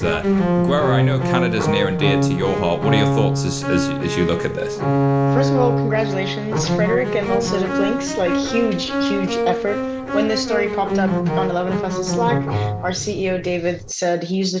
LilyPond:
\new Staff \with { instrumentName = "double bass" } { \time 4/4 \tempo 4 = 149 gis8 g8 f4 c4 f4 | dis4 cis4 gis4 cis4~ | cis4 cis'4 gis2 | cis1~ |
cis16 dis16 f8 fis8 gis8 ais8 fis8 cis'4 | dis'8 cis'8 c'4 cis'4 ais4 | c'4 cis'8 c'8 ais8 gis8 g8 f8 | dis4 gis8 fis8 f8 cis8 gis,4 | }